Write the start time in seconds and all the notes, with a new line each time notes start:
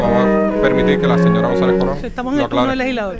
0.00 G3 D#4 A#4 D#5
0.49 G#3 G#4 B4
0.75 F#3
0.98 F3 C#4 C#5
1.46 F#3 F#4 A#4